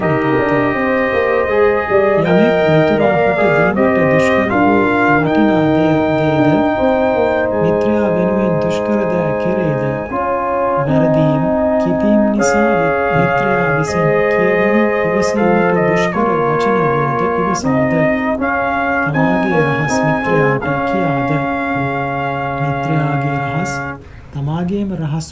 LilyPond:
<<
  \new Staff \with { instrumentName = "trumpet" } { \time 4/4 \tempo 4 = 80 dis''2. g''4 | f''4 dis''4 f''4 g''4~ | g''2 gis''2~ | gis''1~ |
gis''8 f''2 dis''4.~ | dis''8 f''8 dis''8 cis''2 dis''8~ | dis''8 f''4 gis''2 f''8~ | f''1 | }
  \new Staff \with { instrumentName = "horn" } { \time 4/4 ais'4 c''4. d''8 dis''4 | d''4 c''4 ais'2~ | ais'4 c''2.~ | c''4. cis''4 dis''4.~ |
dis''8 cis''2 c''4.~ | c''4. ais'2 gis'8~ | gis'1~ | gis'1 | }
  \new Staff \with { instrumentName = "trombone" } { \time 4/4 g'2 gis'4 ais'4~ | ais'8 gis'8 g'4 f'4 dis'4~ | dis'1~ | dis'4. f'4 dis'4.~ |
dis'8 gis'2.~ gis'8~ | gis'8 a'4 f'2 dis'8~ | dis'8 cis'4 dis'8 cis'8 dis'8 c'8 cis'8~ | cis'1 | }
  \new Staff \with { instrumentName = "tuba" } { \time 4/4 dis'8 d'8 c'8 ais8 gis8 g8 f8 dis8 | ais4 c'4 d'4 dis'4~ | dis'8 d'8 c'8 ais8 gis2~ | gis4. cis'4 c'4.~ |
c'8 cis'4 cis4 gis4.~ | gis8 f4 ais2 c'8~ | c'8 cis'4 c'8 ais8 c'8 gis8 cis'8~ | cis'4 cis2. | }
>>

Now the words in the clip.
නිපාතයෙන්. යමෙක් මිතුරාහට දීමට දුෂ්කර වූ වටිනා දෙය දේද? මිත්‍රයා වෙනුවෙන් දුෂ්කර දෑ කෙරේද? වැරදීම් කිපීම් නිසා මිත්‍රයා විසින් කියවනු ඉවසීමට දුෂ්කර වචන වුවද ඉවසාද? තමාගේ රහස් මිත්‍රයාට කියාද? මිත්‍රයාගේ රහස් තමාගේම රහස්